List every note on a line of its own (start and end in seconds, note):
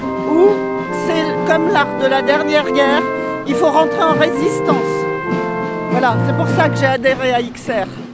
0.00 0.86 C4
0.00 0.87 D#4
0.00 0.86 G4
0.00 1.73 C5
0.86 1.73 F3
0.86 2.59 D4
0.86 1.73 G#4
1.73 2.60 G3
1.73 2.60 G4
1.73 2.58 B4
2.58 3.47 A3
2.58 3.46 C4
2.58 3.02 F4
2.58 3.45 C5
3.02 3.45 D#4
3.46 5.20 A#3
3.46 4.34 A#3
3.46 4.35 D4
3.46 4.34 D5
4.34 5.21 D#3
4.34 5.22 G4
4.34 6.08 C5
5.21 6.08 F3
5.21 6.08 A3
5.21 5.66 F4
5.68 6.07 D#4
6.07 6.95 A#2
6.07 6.97 F3
6.07 6.94 D4
6.07 6.96 A#4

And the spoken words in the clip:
où c'est comme l'art de la dernière guerre, il faut rentrer en résistance. Voilà, c'est pour ça que j'ai adhéré à XR.